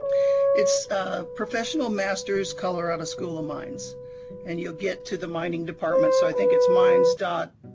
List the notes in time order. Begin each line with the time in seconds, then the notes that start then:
0.00 C#5
0.83 B4
5.89 C5
6.32 B4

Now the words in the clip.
It's uh, Professional Masters Colorado School of Mines, and you'll get to the mining department. So I think it's mines dot